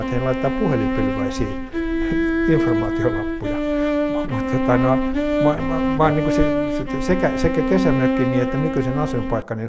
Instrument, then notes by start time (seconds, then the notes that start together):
viola
0.00 C4
1.73 E4
3.42 D4
4.29 C4
5.14 D4
5.58 C4
6.00 D4
6.85 C4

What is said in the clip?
että he laittaa puhelinpylväisiin informaatiolappuja. Mutta tota, no, mä, mä, mä niin kuin se, sekä, sekä kesämökki niin että nykyisen asuinpaikkani